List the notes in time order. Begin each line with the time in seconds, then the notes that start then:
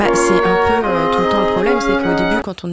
0.00 A#3 C#4 F4 C#5
0.42 F#4 A#4
0.82 C4 F4 G#4 D#5
1.23 D#4
1.62 C#4 F5
2.02 D#4 F#5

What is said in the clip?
Bah, c'est un peu euh, tout le temps le problème, c'est qu'au début, quand on